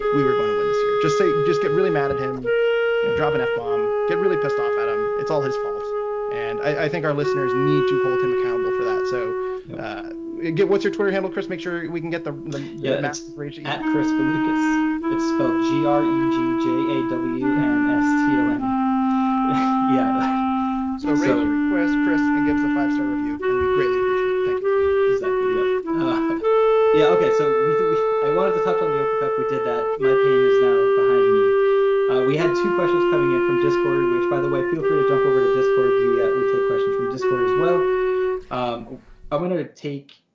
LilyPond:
\new Staff \with { instrumentName = "clarinet" } { \time 4/4 \tempo 4 = 50 gis'2 ais'4 gis'4~ | gis'2 fis'2 | e'2.~ e'8 dis'8~ | dis'8 e'2 d'4 c'8~ |
c'4. d'2 fis'8~ | fis'8 g'8 fis'8 e'8 a'2~ | a'4 g'2 f'4~ | f'4 g'2 fis'4 | }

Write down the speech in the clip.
We were going to win this year. Just say, just get really mad at him, you know, drop an f bomb, get really pissed off at him. It's all his fault. And I, I, think our listeners need to hold him accountable for that. So, yep. uh, get what's your Twitter handle, Kris? Make sure we can get the, the, yeah, the rage. At Kris Valukis. It's spelled G R E G J A W N S T O N E. yeah. So rate so, request Kris and give us a five star review, and we greatly appreciate it. Thank you. Exactly. Yep. Uh, yeah. Okay. So we, we I wanted to touch on the Open Cup. We did that. My pain is now behind me. Uh, we had two questions coming in from Discord, which, by the way, feel free to jump over to Discord. We uh, we take questions from Discord as well. Um, I'm going to take